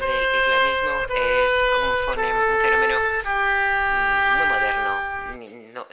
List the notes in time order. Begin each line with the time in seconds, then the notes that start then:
0.00 C5
1.09 B4
2.16 A4
3.24 G4